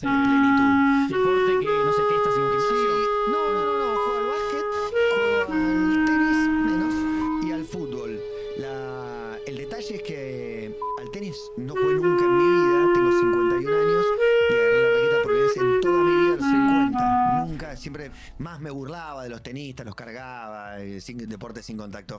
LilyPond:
\new Staff \with { instrumentName = "clarinet" } { \time 4/4 \tempo 4 = 110 cis'2 fis'4 gis'4~ | gis'1~ | gis'4 ais'4 dis'2~ | dis'2 gis'2~ |
gis'1~ | gis'4. fis'8 f'2~ | f'4 gis'4 ais'2 | gis'8 fis'8 f'4 cis'4 b4 | }